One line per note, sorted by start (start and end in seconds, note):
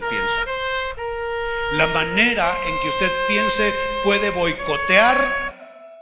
0.01 0.46 A#4
0.46 0.94 C5
0.97 2.41 A#4
2.41 4.57 C5
4.57 5.51 C#5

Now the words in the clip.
piensa. La manera en que usted piense puede boicotear